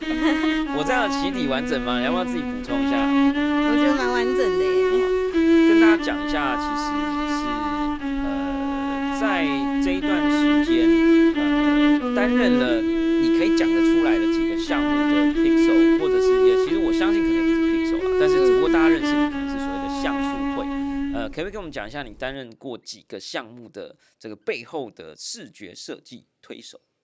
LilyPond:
\new Staff \with { instrumentName = "viola" } { \time 4/4 \tempo 4 = 90 dis'4 cis'4 b2 | cis'4 d'4 fis'2 | e'4 d'2. | cis'2. d'4 |
e'4 d'4 b4 e'4~ | e'2 d'4 e'4 | fis'4 e'2 fis'4 | e'8 d'8 cis'2. | }